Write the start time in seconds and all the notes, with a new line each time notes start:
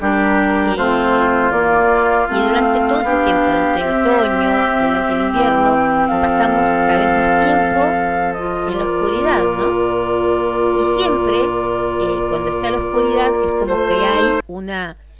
0.00 G3 D4 G4 A#4
0.76 A3 C4 F4 C5
1.51 A#3 D5
2.28 A3 C4 F5
3.02 B3 D4 G4
3.79 C4 E5
5.33 E3 G5
6.07 F3 A4 F5
8.32 F4 D#5
8.72 A#4 D5
9.10 A#2
12.92 A#3
13.66 A3 C5
14.07 D#4